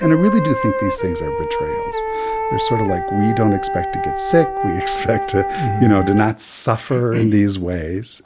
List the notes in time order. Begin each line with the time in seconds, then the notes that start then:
0.00 C5
0.97 A#4
1.92 A4
2.87 G4